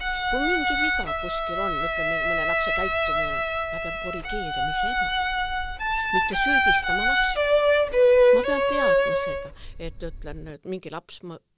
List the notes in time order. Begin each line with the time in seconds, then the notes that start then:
0.00 F#5
1.06 E5
4.24 F#5
5.79 A5
6.32 G5
6.83 F#5
7.35 D5
7.92 B4
8.44 C#5